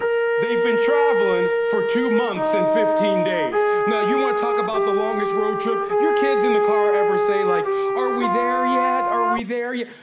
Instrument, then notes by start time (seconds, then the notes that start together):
trombone
0.00 A#4
2.34 D#4
3.52 G#4
4.73 G4
5.89 G#4
7.64 G4
8.21 F4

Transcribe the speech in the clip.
They've been traveling for two months and 15 days. Now, you want to talk about the longest road trip? Your kids in the car ever say, like, Are we there yet? Are we there yet?